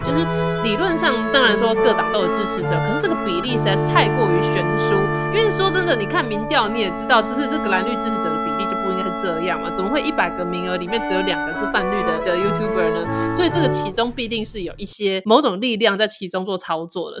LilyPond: <<
  \new Staff \with { instrumentName = "oboe" } { \time 4/4 \tempo 4 = 138 b'2 cis''2 | d''4 e''4 f''4 e''4 | d''1~ | d''2.~ d''16 e''8.~ |
e''1~ | e''1~ | e''4 fis''2 d''4 | e''4 cis''4 a'2 | }
  \new Staff \with { instrumentName = "viola" } { \time 4/4 gis'2 a'2~ | a'2.~ a'8 g'8 | f'1~ | f'2~ f'16 a'4.~ a'16~ |
a'1~ | a'1~ | a'2. b'4~ | b'8 gis'8 a'4 e'4 fis'4 | }
  \new Staff \with { instrumentName = "trombone" } { \time 4/4 e'1 | a4 cis'4 d'4 cis'4 | a1~ | a2~ a8 d'8. cis'8.~ |
cis'1~ | cis'1~ | cis'4 d'4. e'8 fis'4 | e'2 cis'4 d'4 | }
  \new Staff \with { instrumentName = "double bass" } { \time 4/4 e2 a4~ a16 g8. | fis4 a4 d4 a4 | d1~ | d2.~ d16 a8.~ |
a1~ | a1~ | a4 d'4. cis'8 b8 a8 | gis8 e8 a4 a,4 d4 | }
>>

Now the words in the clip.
就是理论上，当然说各党都有支持者，可是这个比例实在是太过于悬殊。因为说真的，你看民调你也知道，就是这个蓝绿支持者的比例就不应该是这样嘛？怎么会一百个名额里面只有两个是泛绿的的 YouTuber 呢？所以这个其中必定是有一些某种力量在其中做操作的。